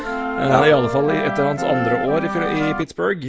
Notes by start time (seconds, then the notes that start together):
0.00 A3 C4 F4 F5
0.52 A#3 D5
0.79 A3
0.90 A#3
1.04 G3 G4 E5
1.55 F3 C4 A4 F5
2.06 G3 G4 D5
2.31 B3
2.58 F4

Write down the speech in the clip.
Eh, I alle fall etter hans andre år i, i Pittsburgh.